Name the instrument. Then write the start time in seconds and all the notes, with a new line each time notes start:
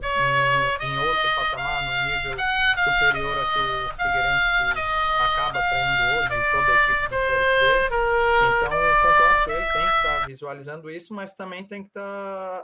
oboe
0.02 C#5
0.79 D#5
1.56 F5
2.37 F#5
2.76 F5
3.14 D#5
3.98 F5
4.75 D#5
5.53 F5
6.29 D5
7.11 C5
7.90 A#4
8.70 D5
9.48 E5